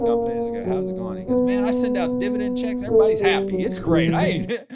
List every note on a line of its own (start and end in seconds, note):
0.00 0.64 A#3
0.64 1.27 F#3
1.27 2.87 B3
2.89 3.19 A3
3.19 3.50 G3
3.50 3.82 F#3
3.87 4.19 E3
4.19 4.48 F#3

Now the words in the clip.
companies. I go, "How's it going?" He goes, "Man, I send out dividend checks. Everybody's happy. It's great. I ain't,